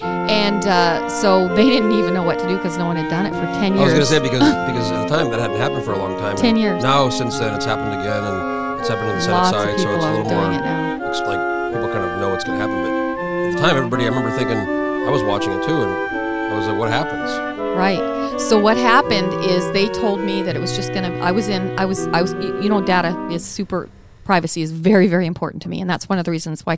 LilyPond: <<
  \new Staff \with { instrumentName = "clarinet" } { \time 4/4 \tempo 4 = 82 f''1 | g''8 f''8 dis''4 f''8 dis''8 cis''4 | dis''2 f''2 | g''4 gis''4 g''4 f''4 |
g''2 a''4 b''16 a''8.~ | a''4 g''2 fis''4 | e''4 d''4 cis''4. b'8~ | b'2 g'2 | }
  \new Staff \with { instrumentName = "saxophone" } { \time 4/4 a'4 ais'4 c''4 ais'4~ | ais'2 a'4 f'4 | ais'4 gis'2 cis''4~ | cis''4 c''4 ais'4 gis'4 |
d''4 c''4. d''8 e''4 | d''8 c''8 b'4 a'4. d''8 | b'8 cis''4 b'4. ais'4 | fis'2. e'8 dis'8 | }
  \new Staff \with { instrumentName = "viola" } { \time 4/4 c'4 d'4 c'8 f'8 d'4 | dis'8 cis'8 c'8 ais8 c'4 cis'4~ | cis'4 c'4 cis'4 gis'4 | ais'4 dis'4 cis'8 dis'8 f'4~ |
f'4 e'4 f'4 g'4 | fis'4 g'4 e'4 d'4~ | d'8 cis'8 d'8 fis'8 g'4 fis'8 e'8 | dis'2 b2 | }
  \new Staff \with { instrumentName = "tuba" } { \time 4/4 f4 ais4 a4 ais4 | dis8 f8 fis4 f4 ais8 gis8 | fis4 gis4 cis4 cis'8 c'8 | ais4 gis4 ais8 c'8 cis'4 |
ais4 c'4 f4 c'4 | d'4 e'4 cis'4 d'8 b8 | gis8 ais8 b4 e4 fis4 | b,2 e8 fis8 g4 | }
>>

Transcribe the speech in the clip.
and uh, so they didn't even know what to do because no one had done it for ten years. I was going to say because because at the time that hadn't happened for a long time. 10 and years. Now since then it's happened again, and it's happened in the Senate Lots side, so it's a are little doing more it now. ex- like people kind of know what's going to happen. But at the time, everybody, I remember thinking I was watching it too, and I was like, "What happens?" Right. So what happened is they told me that it was just going to I was in I was I was you know data is super privacy is very very important to me and that's one of the reasons why I